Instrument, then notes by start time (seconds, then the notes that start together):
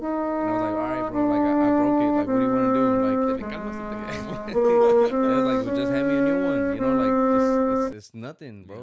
bassoon
0.00 D#4
1.12 D4
2.25 C4
3.40 G#3
4.52 A#3
5.09 C4
5.64 C#4
6.77 C4